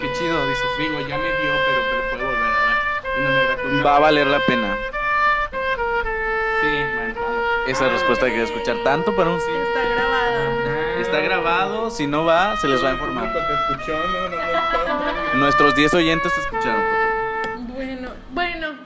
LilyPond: \new Staff \with { instrumentName = "oboe" } { \time 4/4 \tempo 4 = 109 b'2 c''2 | d''4. c''4 b'8 c''4~ | c''4 d''4 c''8 ais'8 a'4~ | a'4 ais'4 c''4 ais'4~ |
ais'1~ | ais'2 dis''2 | e''4 dis''4 e''4 d'8 d''8~ | d''4 cis''4 a'2 | }